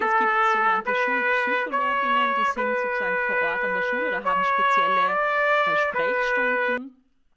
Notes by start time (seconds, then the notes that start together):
0.00 A4
0.85 B4
1.71 C#5
2.56 B4
4.24 C#5
5.08 D5
5.94 B4